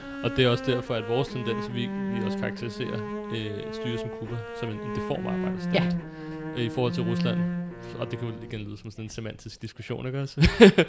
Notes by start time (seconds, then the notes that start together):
0.00 C#4
0.42 C4
0.84 A#3
1.29 G#3
1.69 G3
2.58 G#3
3.39 A3
4.30 A#3
4.71 G#3
5.16 F#3
5.56 F3
6.02 D#3
6.84 F3
7.69 A#2